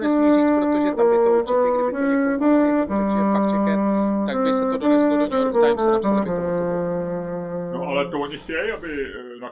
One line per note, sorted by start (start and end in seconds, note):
0.00 0.96 D4
0.96 1.44 A#3
1.45 1.91 B3
1.91 2.39 C#4
2.39 2.87 D4
2.88 4.31 G3
4.31 4.79 C4
4.81 5.29 D4
5.30 5.52 C4
5.52 5.75 A#3
5.75 5.99 A3
6.03 6.25 G3
6.25 8.17 F3